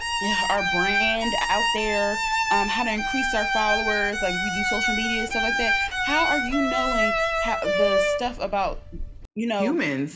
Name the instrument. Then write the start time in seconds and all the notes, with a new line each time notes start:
violin
0.00 A#5
0.57 G5
1.20 A#5
1.77 A5
2.97 G5
4.11 F#5
5.29 G5
5.91 F#5
6.51 E5
7.64 D5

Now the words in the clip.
our brand out there um how to increase our followers like if we do social media and stuff like that how are you knowing how the stuff about you know humans.